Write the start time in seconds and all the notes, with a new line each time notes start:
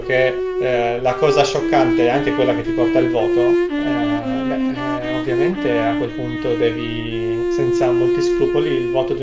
0.02 F#4
1.06 G4
1.59 E4
2.11 D4
2.65 E4
3.19 F4
3.69 D4
4.21 C4
4.74 D4
5.01 D#4
5.27 F4
5.54 D4
6.08 D#4
7.10 F4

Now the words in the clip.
che eh, la cosa scioccante è anche quella che ti porta il voto, eh, beh, eh, ovviamente a quel punto devi, senza molti scrupoli, il voto di